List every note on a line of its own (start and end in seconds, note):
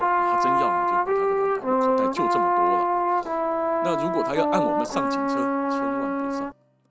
0.00 1.06 F4
1.06 1.60 G4
1.61 2.15 C4
2.15 3.24 F4
3.25 4.33 E4
4.33 4.88 D4
4.91 6.52 C#4